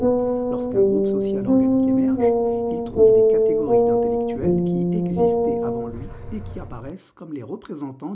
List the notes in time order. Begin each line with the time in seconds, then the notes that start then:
0.00 B3
0.73 G3
1.46 C4
2.18 A#3
2.96 A3
3.67 A#3
4.42 F3
5.16 A#3